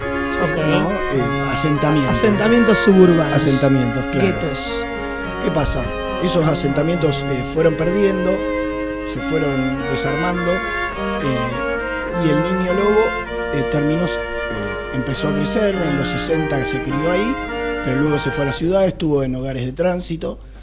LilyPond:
<<
  \new Staff \with { instrumentName = "violin" } { \time 4/4 \tempo 4 = 103 cis''4. dis''8 f''4 dis''4 | cis''4 dis''4 f''2~ | f''4 dis''2 f''4~ | f''4 c''2~ c''8. f''16~ |
f''8. fis''4 f''4 dis''4 cis''16~ | cis''16 c''4. f''4 d''4~ d''16~ | d''2 dis''4 f''4 | g''4 f''2 g''4 | }
  \new Staff \with { instrumentName = "trumpet" } { \time 4/4 gis'4 ais'8 c''8 cis''4 c''4 | ais'4 gis'2. | ais'2 gis'2~ | gis'1~ |
gis'8. ais'8 c''8 cis''4. c''8 ais'16~ | ais'8. a'4 c''4 ais'4~ ais'16~ | ais'2. gis'4 | g'4 c''4 ais'2 | }
  \new Staff \with { instrumentName = "cello" } { \time 4/4 f'4 fis'4 gis'4. fis'8 | f'4 dis'4 cis'2~ | cis'2 c'4 cis'4~ | cis'4 dis'2~ dis'8. cis'16~ |
cis'4~ cis'16 dis'8 f'4 ais8 c'8 cis'16~ | cis'16 dis'8 f'2.~ f'16~ | f'2 ais4 d'4 | dis'2 d'4 ais4 | }
  \new Staff \with { instrumentName = "double bass" } { \time 4/4 cis'4 fis4 cis4 gis4 | ais4 c'4 cis'4. c'8 | ais8 gis8 fis4 gis8 fis8 f8 dis8 | cis4 gis2~ gis8. cis'16~ |
cis'16 c'8 ais4. gis8 g8 a8 ais16~ | ais8. f4 a4 ais4~ ais16~ | ais4 gis4 g4 f4 | dis4 gis4 ais4 dis4 | }
>>